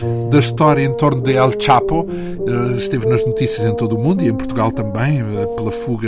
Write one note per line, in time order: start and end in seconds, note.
0.00 0.59 A#2
0.60 1.19 A#3
1.22 1.78 G#3
1.78 2.07 G3
2.07 2.36 F3
2.38 2.97 G3
3.01 3.56 A3
3.56 4.16 A#3
4.16 4.72 C4
4.72 5.32 C#4
5.34 5.93 A#3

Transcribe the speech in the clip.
da história em torno de El Chapo. Eh, esteve nas notícias em todo o mundo e em Portugal também, eh, pela fuga